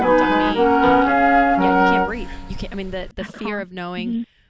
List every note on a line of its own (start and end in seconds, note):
0.00 0.26 B3
0.00 0.56 D#4
0.00 0.52 B4
0.00 0.54 G#5
0.29 0.55 G#3
0.54 0.80 A#3
0.54 2.11 C#4
0.54 1.05 A#4
0.54 1.08 F#5
0.80 1.04 B3
1.04 1.55 C#4
1.04 1.57 G#4
1.04 1.58 F5
1.56 2.08 F#3
1.56 2.11 A#4
1.56 2.10 F#5